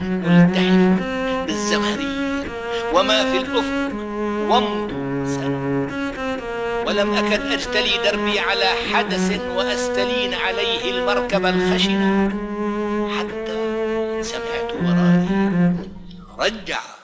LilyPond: \new Staff \with { instrumentName = "cello" } { \time 4/4 \tempo 4 = 122 fis8 f8 fis4 c'4 gis4 | cis'4 ais4 c'4 cis'4 | gis2 cis2 | cis'8 c'8 ais4 gis4 cis'8 b8 |
ais8 gis8 ais4 gis8 fis8 b4~ | b4 ais4 b4 fis4 | g4 gis2 a4~ | a4 ais4 f4 g8 f8 | }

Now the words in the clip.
ملتحف بالزمهرير وما في الأفق ومض سنه ولم أكد أجتلي دربي على حدث وأستلين عليه المركب الخشنة حتى سمعت ورائي رجع